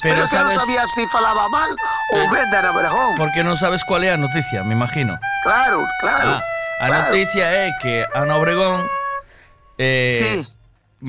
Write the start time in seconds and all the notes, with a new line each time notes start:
0.00 A5
0.58 A#5
1.76 A5
2.32 G5
2.90 A5
3.19 G5
3.46 F#5
5.21 G5
5.78 F#5
6.38 E5
7.51 F#5
7.81 E5
8.10 D5
8.66 C#5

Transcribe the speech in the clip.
Pero Pero, que non sabes- sabía se falaba mal ou ben de Ana Berjón. Porque non sabes cual é a noticia, me imagino. Claro, claro. Ah, a claro. noticia é que Ana Obregón eh, mm,